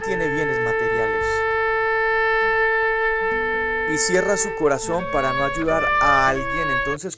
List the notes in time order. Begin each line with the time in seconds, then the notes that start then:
0.00 A4
4.98 C#5
5.67 D5
6.34 C#5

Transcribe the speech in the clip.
tiene bienes materiales, y cierra su corazón para no ayudar a alguien, entonces